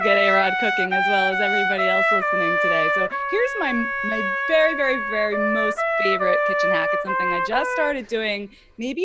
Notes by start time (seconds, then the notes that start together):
0.00 E5
0.43 F#5
0.90 G5
1.31 F#5
1.76 E5
2.20 D5
3.10 C#5
5.31 D5
5.76 E5
6.19 D5
7.06 C5
7.52 B4